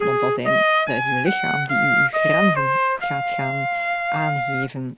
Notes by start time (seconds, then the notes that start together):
0.00 G#4
0.44 D#5
0.86 G#5
1.25 F#5
1.68 F5
2.13 D#5
2.55 C5
3.00 F5